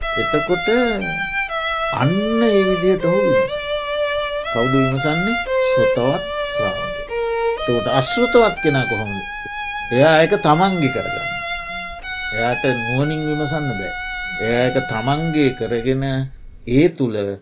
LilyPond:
\new Staff \with { instrumentName = "violin" } { \time 4/4 \tempo 4 = 121 e''4 f''4 g''4 e''4 | d''2 c''4 d''4~ | d''4 e''4 f''4 c''4 | d''2~ d''16 ais'4 dis''8.~ |
dis''16 f''4 g''4 gis''4.~ gis''16~ | gis''4~ gis''16 f''2~ f''8.~ | f''16 fis''4 gis''4 fis''4.~ fis''16~ | fis''1 | }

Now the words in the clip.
එතකොට අන්න ඒ විදිහට ඔහු විමසන. කවුද විමසන්නේ ශෘතවත් ශ්‍රාවකය. තකොට අශ්ෘතවත් කෙනා කොහොමද. එයා එක තමන්ගි කරගන්න. එයාට නුවනින් විමසන්න බෑ. එයා එක තමන්ගේ කරගෙන ඒ තුළ